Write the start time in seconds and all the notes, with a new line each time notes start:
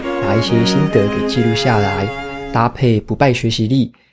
0.00 A#3 C#4 F4 C#5
0.25 G#3
0.45 F#3 A#4 D#5
0.89 G#3 C4 G#4
1.33 C#3 C#4 F5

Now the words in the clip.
把一些心得给记录下来，搭配不败学习力，